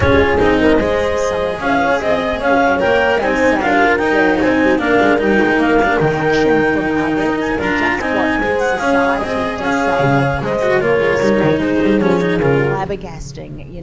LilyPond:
<<
  \new Staff \with { instrumentName = "clarinet" } { \time 4/4 \tempo 4 = 150 cis''4 dis''2. | f''4 dis''4 f''4 g''4 | gis''4 f''4 g''4 gis''4 | f''4 g''4 f''4 g''4~ |
g''2~ g''8 gis''8 ais''4 | gis''4. fis''8 f''4 dis''4 | f''2 dis''4 cis''4~ | cis''4 c''4 cis''4 ais'4 | }
  \new Staff \with { instrumentName = "horn" } { \time 4/4 gis'4. ais'8 c''2 | cis''4 dis''4 cis''2 | c''4 ais'2 c''4 | ais'1~ |
ais'1 | dis''4 c''4 cis''4 dis''4 | cis''2 c''4 ais'4~ | ais'4 gis'2. | }
  \new Staff \with { instrumentName = "cello" } { \time 4/4 f'4 dis'4 gis'2~ | gis'2. ais'4 | dis'4 f'4 dis'2 | d'4 dis'4. d'8 dis'4~ |
dis'2. f'4 | dis'4 gis'2.~ | gis'2~ gis'8 fis'8 f'4 | dis'2 cis'8 dis'8 f'4 | }
  \new Staff \with { instrumentName = "double bass" } { \time 4/4 cis'4 c'4 gis2 | cis'4 c'4 cis'4 ais4 | c'4 d'4 dis'4 c'4 | ais8 gis8 g8 gis8 ais4 dis4~ |
dis2 dis'4 d'4 | c'4 gis4 cis'4 c'4 | cis'4 cis4 gis4 ais8 gis8 | g8 dis8 gis8 g8 f4 cis4 | }
>>